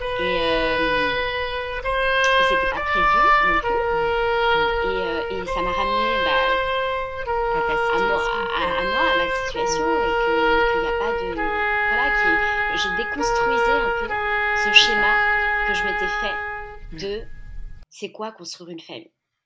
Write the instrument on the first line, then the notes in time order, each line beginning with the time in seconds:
oboe
0.00 B4
1.83 C5
2.75 D5
3.63 A#4
5.46 C5
7.26 A#4
8.60 C5
9.54 A#4
11.36 G#4
13.19 A#4
14.08 G#4